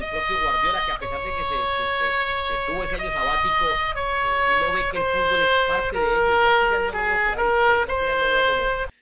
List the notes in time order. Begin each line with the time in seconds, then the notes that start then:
0.00 D#5
1.01 C#5
2.97 D#5
3.95 C#5
4.94 C5
5.94 A#4
6.93 G#4
7.36 A#4
7.88 C5